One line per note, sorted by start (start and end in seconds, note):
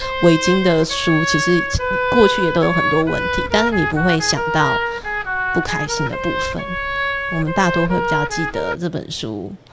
0.00 0.86 C5
0.89 1.77 C#5
1.78 2.61 B4
2.61 3.04 C#5
3.06 3.49 B4
3.50 3.71 A#4
3.71 3.93 G#4
3.95 4.17 F#4
4.19 4.35 G#4
4.35 5.00 A#4
5.03 5.25 G#4
5.25 5.66 F#4
5.66 5.87 G#4
5.87 6.09 A#4
6.11 6.55 C5
6.57 7.45 C#5
7.46 7.89 C5
7.89 8.29 A#4
8.29 8.51 G#4
8.53 8.75 A#4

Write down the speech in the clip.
围巾的书，其实过去也都有很多问题，但是你不会想到不开心的部分。我们大多会比较记得这本书，